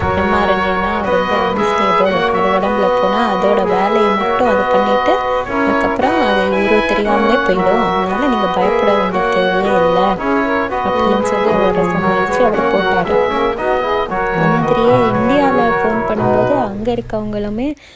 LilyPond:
<<
  \new Staff \with { instrumentName = "oboe" } { \time 4/4 \tempo 4 = 115 cis''2 dis''4 e''4 | fis''8 e''8 dis''2 e''4~ | e''8 dis''2 cis''4 fis''8~ | fis''8 gis''4 fis''4 e''4 dis''8~ |
dis''8 e''4 fis''4 dis''4 cis''8~ | cis''8 dis''4 e''8 dis''8 cis''4. | fis''4 e''4 dis''4 cis''4 | dis''8 e''8 cis''2 b'4 | }
  \new Staff \with { instrumentName = "saxophone" } { \time 4/4 ais'2 b'2 | cis''4 b'2. | cis''8 b'2 ais'4 b'8~ | b'4. cis''4 ais'4 b'8~ |
b'4. cis''4 b'4 gis'8 | ais'8 b'2 gis'8 ais'8 b'8 | cis''8 ais'8 gis'4 fis'8 gis'8 ais'4 | b'4. ais'16 gis'16 ais'4 fis'4 | }
  \new Staff \with { instrumentName = "trombone" } { \time 4/4 fis'2. gis'4 | fis'2. gis'4 | fis'2~ fis'8 e'4 fis'8~ | fis'8 e'4 cis'4 fis'4.~ |
fis'8 gis'4 fis'2 e'8~ | e'8 fis'4 gis'4. fis'4 | cis'8 fis'8 b8 cis'8 dis'8 e'8 fis'4~ | fis'4. cis'8 fis'8 e'8 dis'4 | }
  \new Staff \with { instrumentName = "double bass" } { \time 4/4 fis2 b8 ais8 gis4 | ais4 b4. ais8 gis4 | ais8 b2 cis'4 dis'8~ | dis'8 e'4 ais4 fis4 b8~ |
b8 ais8 gis8 ais4 b4 cis'8~ | cis'8 b8 a8 gis8 fis8 f8 fis8 gis8 | ais8 fis8 gis8 ais8 b4 fis8 e8 | dis8 b,8 fis2 b,4 | }
>>